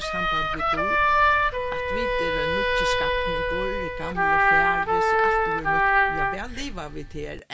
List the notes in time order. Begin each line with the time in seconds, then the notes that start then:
0.00 D#5
0.58 E5
0.76 D5
1.52 B4
4.15 G4
4.86 A4
5.64 G4